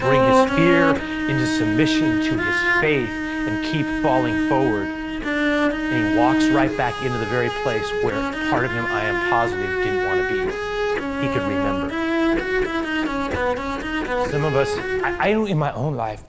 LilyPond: \new Staff \with { instrumentName = "cello" } { \time 4/4 \tempo 4 = 126 c'4 cis'4 dis'2~ | dis'4 f'4 dis'2~ | dis'2. d'4 | dis'2 gis'2~ |
gis'4 cis'8 dis'8 f'2 | fis'2 gis'4 cis'4~ | cis'4 e'4 fis'8 e'8 dis'8 cis'8 | b8 cis'8 dis'8 b8 gis'4 fis'8 f'8 | }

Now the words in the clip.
bring his fear into submission to his faith and keep falling forward. And he walks right back into the very place where part of him i am positive didn't want to be. He could remember. What some of us I, I know in my own life